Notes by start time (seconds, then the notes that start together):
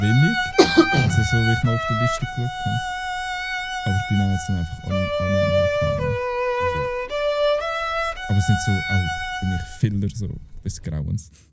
0.00 F#5
0.52 G5
1.09 F#5
1.65 E5
2.21 F#5
4.90 D5
5.98 B4
7.09 D5
7.60 E5
8.16 F#5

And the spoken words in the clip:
wenig, also so wie ich mal auf der Liste geschaut habe. Aber die nennen es dann einfach An Anime-Kanon. Ja. Aber es sind so auch für mich Filler so des Grauens.